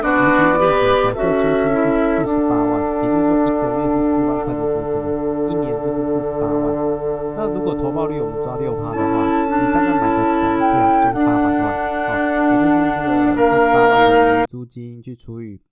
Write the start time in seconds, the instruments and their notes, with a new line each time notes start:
0.00 bassoon B3, clarinet D4, oboe F#4, flute D5
0.58 clarinet G4, oboe B4
1.12 bassoon C#4, clarinet F#4, oboe A4, flute E5
1.70 clarinet E4
2.24 bassoon D4, clarinet D4, flute F#5
4.46 bassoon D3
8.91 bassoon C#4, clarinet E4, flute A5
9.47 clarinet D4
10.00 clarinet E4
10.59 flute G5
11.12 bassoon D4, clarinet D4, flute F#5
13.36 bassoon A#3, oboe A#4, flute F5
13.92 clarinet D#4